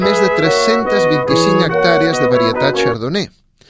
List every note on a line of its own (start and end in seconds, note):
0.00 0.45 G#3
0.00 0.43 G#4
0.00 0.41 B4
0.00 0.85 E5
0.41 0.83 A#3
0.41 1.26 F#4
0.41 0.83 C#5
0.83 1.26 B3
0.83 1.70 B4
0.83 1.27 D#5
1.26 1.70 E3
1.26 1.68 G#4
1.26 1.69 C#5
1.68 2.10 A#3
1.68 2.31 F#4
1.68 2.11 C#5
1.68 2.11 F#5
2.10 2.73 B3
2.10 2.53 B4
2.10 2.33 D#5
2.31 2.52 E4
2.31 2.54 C#5
2.54 2.73 D#4
2.54 2.94 F#4
2.54 2.75 B4
2.73 2.94 A#3
2.73 2.94 C#4
2.73 2.94 C#5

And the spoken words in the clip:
més de 325 hectàrees de varietat chardonnay,